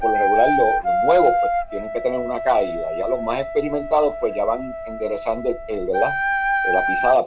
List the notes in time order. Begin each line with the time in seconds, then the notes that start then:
0.00 G5
0.83 F5
1.63 E5
5.92 G5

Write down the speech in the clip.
por lo regular los, nuevos pues tienen que tener una caída, ya los más experimentados pues ya van enderezando el, ¿verdad? la pisada